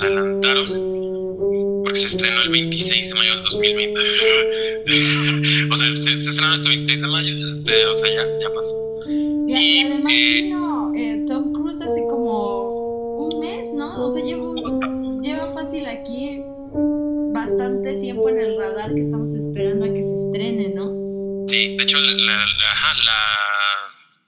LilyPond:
\new Staff \with { instrumentName = "tuba" } { \time 4/4 \tempo 4 = 86 g4 fis4 g4 fis8 e8 | fis4 gis4 a4 d4~ | d2. a4~ | a4 d'2.~ |
d'4 ais2. | b4 c'4 cis'2 | d'4 g4 a4 d4 | g1 | }